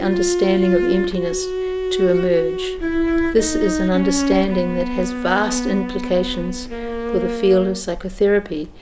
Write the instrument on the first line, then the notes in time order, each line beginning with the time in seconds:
viola
0.00 F4
1.13 F#4
2.80 E4
3.37 D#4
3.92 C#4
4.49 B3
6.69 A#3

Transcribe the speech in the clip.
understanding of emptiness to emerge. This is an understanding that has vast implications for the field of psychotherapy